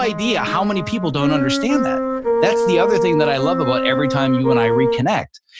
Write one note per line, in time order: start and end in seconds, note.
0.00 1.11 G#3
1.14 1.67 C#4
1.67 2.22 C4
2.23 3.34 A#3
3.35 4.43 C4
4.43 4.98 A#3